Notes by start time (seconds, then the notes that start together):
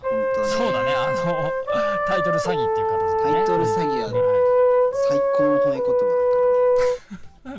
0.02 C5
1.66 D5
2.45 A4
4.11 B4
4.92 C#5
5.75 B4